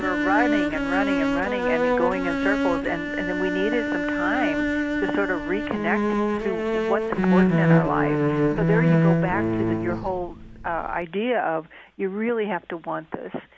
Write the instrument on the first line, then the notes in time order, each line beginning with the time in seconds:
cello
0.00 D4
0.73 C#4
1.43 B3
2.12 C#4
2.85 D4
5.69 G#3
6.40 A3
7.17 F#3
7.50 E3
7.85 D3
8.56 E3
9.30 A2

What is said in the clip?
were running and running and running and going in circles and and then we needed some time to sort of reconnect to what's important in our life. So there you mm-hmm. go back to the, your whole uh, idea of you really have to want this.